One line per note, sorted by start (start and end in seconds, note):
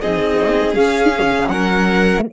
0.00 0.74 C4
0.00 0.75 D#4
0.00 1.49 G#4
0.00 0.74 D#5
0.74 1.47 C#4
0.74 2.21 C#4
0.74 1.48 F5
1.47 2.21 F#3
1.47 2.21 A#4
1.47 2.21 F#5